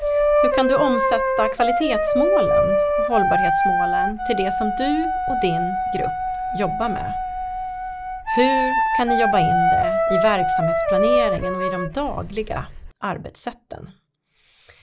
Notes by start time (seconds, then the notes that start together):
0.00 D5
0.51 C5
1.57 F5
1.80 D#5
2.06 D5
3.09 G5
4.12 F#5
8.25 A5
9.06 G5
9.32 F#5
9.82 E5
10.34 F#5
10.60 E5
10.86 D5
11.40 C#5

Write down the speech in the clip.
Hur kan du omsätta kvalitetsmålen och hållbarhetsmålen till det som du och din grupp jobbar med? Hur kan ni jobba in det i verksamhetsplaneringen och i de dagliga arbetssätten?